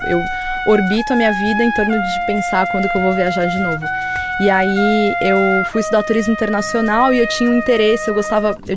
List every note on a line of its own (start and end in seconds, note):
0.00 0.95 F#5
0.96 1.89 G#5
1.89 3.80 F5
3.81 4.74 F#5
4.74 5.70 F5
5.72 8.58 D#5